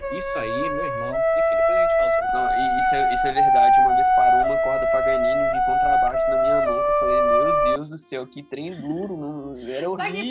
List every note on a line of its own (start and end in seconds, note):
0.00 1.11 C#5
1.12 2.21 E5
2.21 3.32 F#5
3.34 3.88 G5
3.88 4.43 F#5
4.43 5.53 E5
5.53 6.09 F#5
6.12 6.66 E5
6.66 7.76 D5